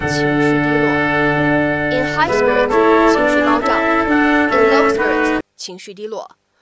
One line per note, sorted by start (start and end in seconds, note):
0.00 1.36 D3
0.00 2.24 D4
0.00 2.25 A4
0.00 2.24 F#5
1.36 2.26 D4
2.26 2.72 G#3
2.26 2.71 B3
2.26 2.68 B4
2.26 2.46 E5
2.46 2.69 D5
2.68 3.16 A3
2.68 3.15 E4
2.68 3.36 A4
2.68 3.13 C#5
3.13 3.61 B3
3.13 3.60 D4
3.13 3.58 D5
3.39 3.61 G#4
3.61 4.05 C#4
3.61 4.07 E4
3.61 4.96 A4
3.61 4.06 E5
4.05 4.50 D4
4.05 4.49 D4
4.05 4.50 F#5
4.49 5.41 A3
4.49 4.94 C#4
4.49 4.95 E5
4.96 5.41 D#4
4.96 5.41 F#4
4.96 5.41 B4